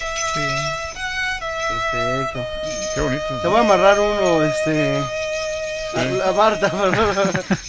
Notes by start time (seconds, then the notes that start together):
0.00 E5
0.95 F#5
1.40 E5
2.34 D#5